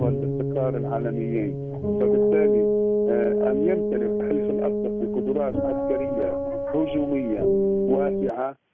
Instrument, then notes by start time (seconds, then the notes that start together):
tuba
0.00 C#3
1.82 G#3
5.53 C#4
7.40 G3